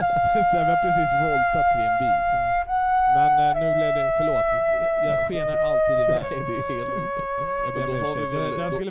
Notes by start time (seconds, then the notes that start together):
0.00 F5
2.66 F#5
3.54 E5
5.31 D#5
6.21 C#5